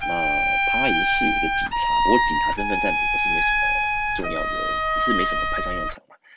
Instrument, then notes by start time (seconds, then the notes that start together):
oboe
0.00 G5
1.71 A#5
2.57 G#5
4.23 D#5